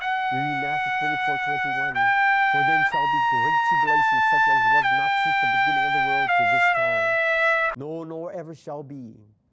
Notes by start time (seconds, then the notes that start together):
0.00 F#5
1.94 G5
2.91 A#5
3.86 A5
4.83 G5
6.28 F5
6.74 E5